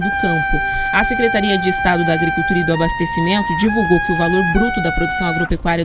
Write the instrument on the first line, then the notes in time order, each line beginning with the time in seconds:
trumpet
0.00 G5
2.73 A#5
3.66 G#5
4.54 F#5